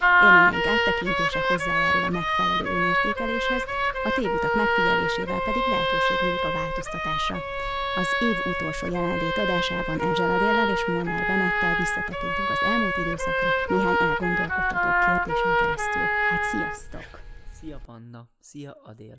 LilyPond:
\new Staff \with { instrumentName = "oboe" } { \time 4/4 \tempo 4 = 114 f'4 ais'4 cis''8 c''8 cis''4 | dis''4 cis''4 c''4 cis''8 c''8 | ais'2 c''2~ | c''4 dis''4 cis''2~ |
cis''4 c''2 ais'4~ | ais'4 gis'2 cis''4~ | cis''4 c''4 ais'4 gis'8 fis'8 | f'4 ais'4 gis'2 | }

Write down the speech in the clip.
Élményeink áttekintése hozzájárul a megfelelő önértékeléshez, a tévutak megfigyelésével pedig lehetőség nyílik a változtatásra. Az év utolsó jelenlét adásában Angela Déllel és Molnár Benettel visszatekintünk az elmúlt időszakra néhány elgondolkodtató kérdésen keresztül. Hát sziasztok! Szia Panna, szia Adél!